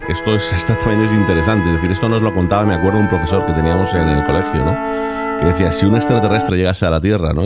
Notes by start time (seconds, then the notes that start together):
0.00 E3 E4 G#4 B4
2.60 C#3 A4 G5
3.26 D3 F#5
3.58 E3
3.90 F#3 D4
4.23 G#3
4.56 A3 C#4 E5
5.86 D3 D4 F#5
6.24 C#4